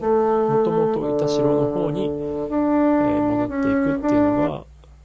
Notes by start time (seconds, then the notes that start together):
0.00 A3
0.99 D3
2.48 D4
3.48 C#4
4.02 D4